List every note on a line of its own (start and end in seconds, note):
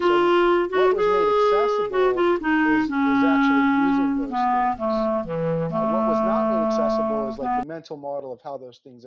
0.00 0.69 F4
0.69 0.93 F#4
0.95 1.90 G#4
1.90 2.14 F#4
2.14 2.38 F4
2.40 2.87 D#4
2.87 4.29 C#4
4.29 4.76 B3
4.77 5.24 A3
5.24 5.70 E3
5.70 7.37 A3
7.40 7.63 B3